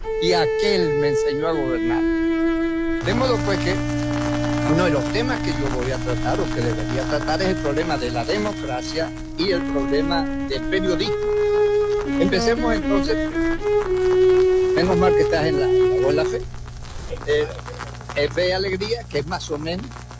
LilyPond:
\new Staff \with { instrumentName = "viola" } { \time 4/4 \tempo 4 = 117 a'2. e'4~ | e'2 d'2~ | d'2.~ d'8 dis'8~ | dis'1~ |
dis'2~ dis'8 cis'4.~ | cis'8 dis'4 gis'2 cis'8 | ais8 dis'8 cis'8 dis'8 e'8 gis'8 fis'4~ | fis'4 gis'4 fis'2 | }